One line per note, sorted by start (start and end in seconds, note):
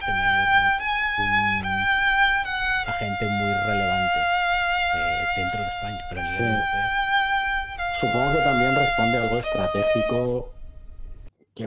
0.00 0.80 G5
0.80 1.62 G#5
1.63 2.44 G5
2.44 2.85 F#5
2.85 6.14 F5
6.16 7.77 G5
7.77 9.42 F5
9.43 10.25 D#5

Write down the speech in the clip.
tener un agente muy relevante eh, dentro de España, pero a nivel europeo. Supongo que también responde a algo estratégico que